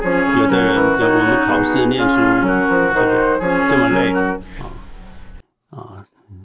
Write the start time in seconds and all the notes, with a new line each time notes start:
0.00 F3 C#4 G#4 C#5
0.26 C#3
0.48 F#3 F#4 A#4
0.74 E3
0.98 D#3 D#4 C#5
1.25 C#3
1.46 B2 G#4
1.95 C#3 C#4 F4
2.41 F#3 F#4 A#4
2.69 F3
2.92 D#3 D#4 C5
3.38 F3 C#4 G#4 C#5
3.67 C#3
3.89 F#3 A#4
4.14 F#4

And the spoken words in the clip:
有的人就我们考试念书，对不对？这么累啊啊，